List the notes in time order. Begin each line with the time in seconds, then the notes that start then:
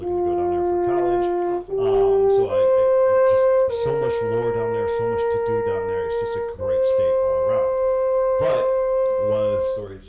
0.00 F4
1.68 G4
2.48 C5
3.69 A#4
6.59 C5